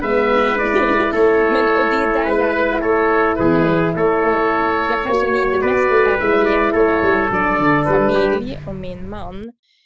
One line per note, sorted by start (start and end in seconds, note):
0.00 1.13 G#3
0.00 0.57 B3
0.00 1.12 B4
0.00 0.58 E5
0.57 5.06 E4
0.57 1.14 D5
1.12 2.26 A3
1.12 2.24 A4
1.12 2.26 C#5
2.24 2.81 G#3
2.24 2.80 B4
2.24 2.81 B4
2.81 3.37 A3
2.81 3.37 A4
2.81 3.35 C#5
3.35 3.95 E3
3.35 3.95 G#4
3.35 3.91 B4
3.95 5.07 A3
3.95 5.06 A4
3.95 5.60 C#5
5.06 5.63 A#3
5.06 6.20 F#4
5.06 5.61 C#5
5.60 5.89 B3
5.60 6.72 B4
5.60 6.16 D5
5.89 6.17 A3
6.19 6.73 G#3
6.19 7.30 E4
6.19 6.45 E5
6.45 6.73 D5
6.72 7.01 A3
6.72 8.12 A4
6.72 7.30 C#5
7.02 7.30 G3
7.30 7.58 F#3
7.30 8.42 D4
7.30 7.84 D5
7.58 7.86 D3
7.84 8.44 G3
7.84 8.40 B4
8.14 8.42 G4